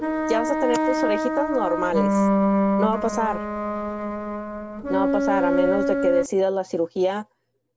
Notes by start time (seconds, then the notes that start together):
0.00 D#4
1.93 G3
2.90 G#3
4.82 C#4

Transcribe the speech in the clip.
ya vas a tener tus orejitas normales. no va a pasar. No va a pasar a menos de que decidas la cirugía